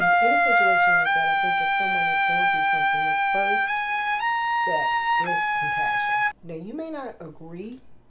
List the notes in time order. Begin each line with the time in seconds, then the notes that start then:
0.00 F5
1.05 G5
3.67 G#5
4.20 A#5
5.25 G#5